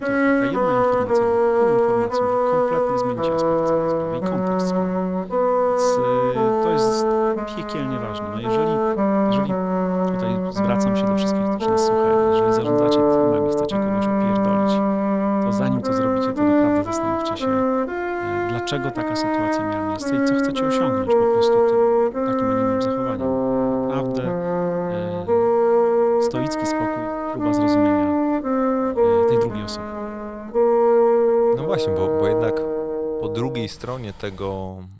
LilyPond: \new Staff \with { instrumentName = "bassoon" } { \time 4/4 \tempo 4 = 57 cis'8 b8 ais4 b4 e4 | fis4 b4 a4 gis4 | a8 g8 fis4 g4 a4 | d4 g2 c'8 d'8 |
e'8 c'8 f'4 dis'4 cis'8 c'8 | ais4 c'4 c4 f4 | ais4 dis'4 d'4 c'8 ais8 | gis4 ais4 dis2 | }